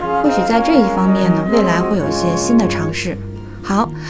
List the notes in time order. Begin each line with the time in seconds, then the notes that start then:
0.00 C#4 F4 G#4 F5
0.25 C4 D#4
0.49 A#3 C#4 A#4
0.75 G#3
0.99 F#3 D#5
1.47 G#3 C4 G#4
1.72 F#4
1.94 C#3 G#3 F4 C#5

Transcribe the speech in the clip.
或许在这一方面呢，未来会有一些新的尝试。好，